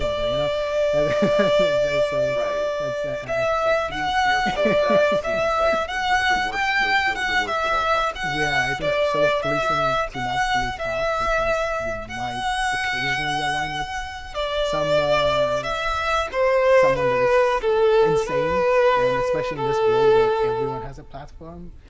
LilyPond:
\new Staff \with { instrumentName = "violin" } { \time 4/4 \tempo 4 = 92 d''1~ | d''4 e''4 fis''4 d''4 | e''4 fis''4 g''4 fis''8 e''8~ | e''8 fis''4 d''4 e''4 fis''8~ |
fis''8 e''2 fis''4.~ | fis''2 d''2 | e''4 c''4 b'4 a'4 | b'2 a'2 | }